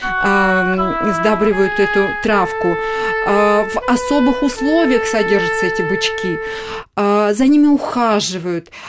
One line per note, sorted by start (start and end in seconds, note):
0.01 0.76 F#4
0.76 1.50 E4
1.50 2.26 G#4
2.30 3.81 A4
3.81 4.56 B4
4.56 6.83 A4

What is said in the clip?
э, сдабривают эту травку. Э, в особых условиях содержатся эти бычки. Э, за ними ухаживают,